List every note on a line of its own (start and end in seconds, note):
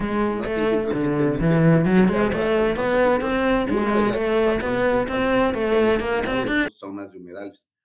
0.00 0.43 G#3
0.44 0.90 A3
0.93 1.39 D3
1.40 1.85 E3
1.85 2.08 F#3
2.08 2.31 G#3
2.32 2.76 A3
2.76 3.20 B3
3.20 3.67 C4
3.69 4.13 G#3
4.13 4.59 A3
4.61 5.07 B3
5.08 5.54 C4
5.54 6.00 A3
6.00 6.23 A#3
6.26 6.47 C4
6.47 6.68 D4